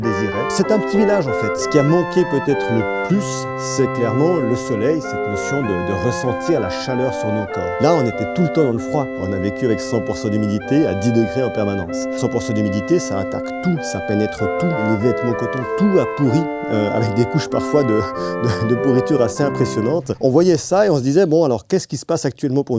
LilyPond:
<<
  \new Staff \with { instrumentName = "trumpet" } { \time 4/4 \tempo 4 = 96 d''4 e''4 f''8 e''8 a''4 | g''8 f''8 e''2. | f''4 gis''4 g''2 | f''2 e''2~ |
e''4 g''2 e''4~ | e''4. f''8 g''4 f''4 | e''8 d''8 c''4 f''2 | e''4 d''2 c''4 | }
  \new Staff \with { instrumentName = "horn" } { \time 4/4 ais'8 a'8 g'4 c''2 | b'4 g'2. | gis'8 ais'8 c''2 d''4 | c''4 d''4 c''2~ |
c''4 d''2 c''4~ | c''2 d''4 c''4 | b'4 a'2 g'4~ | g'4 a'4 g'8 f'8 e'4 | }
  \new Staff \with { instrumentName = "trombone" } { \time 4/4 g'8 f'8 e'8 d'8 c'4 f'8 e'8 | d'4 c'2.~ | c'4 f'4. e'8 d'4 | a'4 g'2.~ |
g'1~ | g'2. c'8 d'8 | e'2 d'2 | c'2 b4 g4 | }
  \new Staff \with { instrumentName = "tuba" } { \time 4/4 g4 c'8 b8 a8 g8 f4 | g4 c2 c'4 | gis8 g8 f4 c'4 b4 | a4 b4 c'2~ |
c'4 b2 c'4~ | c'2 b4 a4 | gis4 a4 d'4 b4 | c'4 f4 g4 c4 | }
>>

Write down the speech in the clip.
désirait. C'est un petit village en fait. Ce qui a manqué peut-être le plus, c'est clairement le soleil, cette notion de, de ressentir la chaleur sur nos corps. Là, on était tout le temps dans le froid. On a vécu avec 100% d'humidité à 10 degrés en permanence. 100% d'humidité, ça attaque tout, ça pénètre tout. Et les vêtements coton, tout a pourri, euh, avec des couches parfois de, de, pourriture assez impressionnantes. On voyait ça et on se disait, bon, alors qu'est-ce qui se passe actuellement pour